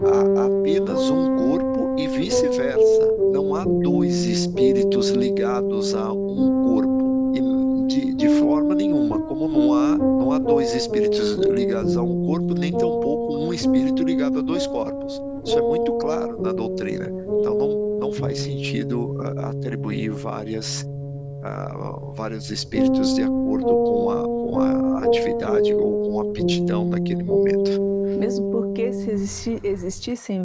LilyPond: \new Staff \with { instrumentName = "tuba" } { \time 4/4 \tempo 4 = 66 g4 c'4. b8 a8 g8 | f4 g2 c'4~ | c'4 d'4 dis'8 d'8 c'8 ais8 | gis8 g8 f4 ais4 c'4 |
cis'4 ais4 fis4 gis4 | cis1~ | cis4 c'4 ais4 c'8 ais8 | gis4 f4 g2 | }